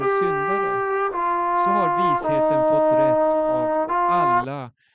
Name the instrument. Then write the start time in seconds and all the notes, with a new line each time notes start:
trombone
0.00 G4
1.12 F4
2.22 D#4
3.88 F4